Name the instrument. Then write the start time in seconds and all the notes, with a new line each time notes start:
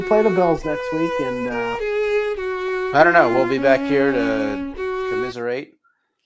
violin
0.00 F#4
0.62 B4
1.50 A#4
1.79 G#4
2.37 F#4
2.98 F4
3.56 C#4
4.76 F#4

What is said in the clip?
play the Bills next week, and uh, I don't know. We'll be back here to commiserate.